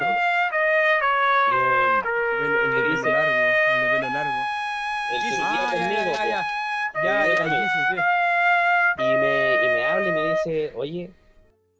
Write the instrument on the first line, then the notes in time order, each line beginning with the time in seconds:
trumpet
0.00 F5
0.51 D#5
1.01 C#5
1.51 C5
2.04 A#4
3.03 D#5
4.01 G#5
6.94 D#5
7.45 F#5
7.96 F5
8.97 D#5